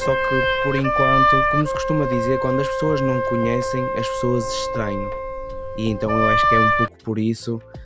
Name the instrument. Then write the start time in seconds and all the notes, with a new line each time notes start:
oboe
0.00 C5
0.83 D5
1.64 C5
6.07 D5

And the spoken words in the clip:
Só que por enquanto, como se costuma dizer, quando as pessoas não conhecem, as pessoas estranham. E então eu acho que é um pouco por isso